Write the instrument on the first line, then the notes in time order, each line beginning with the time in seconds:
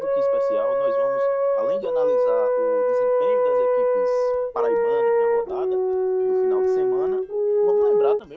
horn
0.00 C#5
1.83 B4
4.55 A#4
5.47 F#4
7.29 G#4